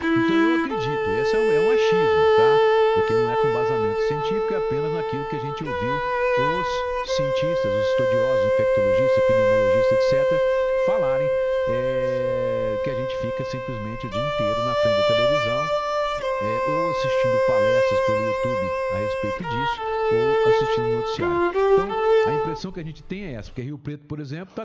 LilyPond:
\new Staff \with { instrumentName = "violin" } { \time 4/4 \tempo 4 = 85 e'4 a'2.~ | a'1 | b'2 c''2~ | c''1~ |
c''1 | d''2. c''4~ | c''2.~ c''8 ais'8 | a'2 f'8 g'8 a'4 | }